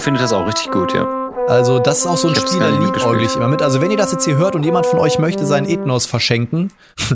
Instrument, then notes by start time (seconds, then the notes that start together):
trombone
0.00 E4
0.65 C4
1.34 B3
1.98 C4
4.63 B3
5.27 G3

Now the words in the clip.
findet das auch richtig gut, ja. Also, das ist auch so ein Spiel, da liebäuglich immer mit. Also, wenn ihr das jetzt hier hört und jemand von euch möchte seinen Ethnos verschenken